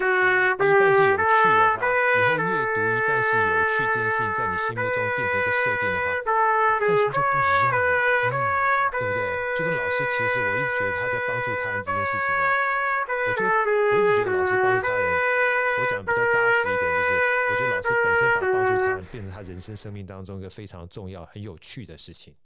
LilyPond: \new Staff \with { instrumentName = "trumpet" } { \time 4/4 \tempo 4 = 101 fis'4 g'4 a'4 b'4 | a'1 | b'2~ b'8 a'4 gis'8 | cis''4 b'4 cis''4 b'4~ |
b'1 | cis''2 b'8 a'8 gis'4 | fis'4 b'2 ais'4 | b'2 ais'4 fis'4 | }